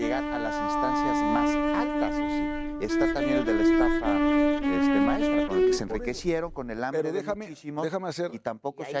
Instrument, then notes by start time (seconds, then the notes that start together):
viola
0.00 D4
2.88 E4
3.18 D4
3.45 E4
4.04 D4
4.62 C#4
5.19 D4
5.50 F#4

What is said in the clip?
llegar a las instancias más altas. Pues sí. Está también el de la estafa este, maestra, con el que se Por eso. enriquecieron con el hambre Pero de déjame- muchísimos, déjame hacer- y tampoco Y se ha